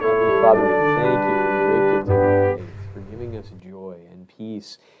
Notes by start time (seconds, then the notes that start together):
0.00 A3 E4 A4 C#5
0.27 G3
0.52 F#3 D4 D5
0.77 D3
1.01 G3 G4 B4
1.27 F#4
1.57 G4
2.04 G2 B3 D4 G4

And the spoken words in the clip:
Heavenly Father, we thank you for the great gift of your faith, for giving us joy and peace,